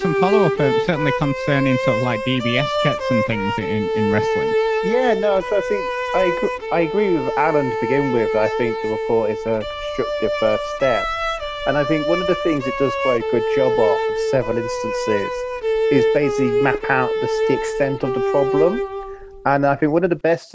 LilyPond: \new Staff \with { instrumentName = "violin" } { \time 4/4 \tempo 4 = 100 g'4 a'8 b'8 c''2 | d''4 c''8 ais'8 a'2~ | a'4 b'2 a'4~ | a'1 |
d''2 e''4 d''4~ | d''4 cis''4 a'2 | b'2 a'4 gis'4 | a'2 g'2 | }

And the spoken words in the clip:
some follow up, um, certainly concerning sort of like DBS checks and things in, in wrestling. Yeah, no. So I think I agree, I agree with Alan to begin with. I think the report is a constructive first step, and I think one of the things it does quite a good job of in several instances is basically map out the, the extent of the problem. And I think one of the best